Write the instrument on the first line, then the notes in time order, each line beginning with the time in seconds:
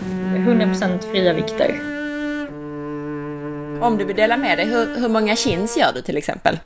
cello
0.00 F#3
0.80 A3
1.64 D4
2.48 D3
4.17 D4
4.99 A#3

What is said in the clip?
100% fria vikter. Om du vill dela med dig, hur, hur många chins gör du till exempel?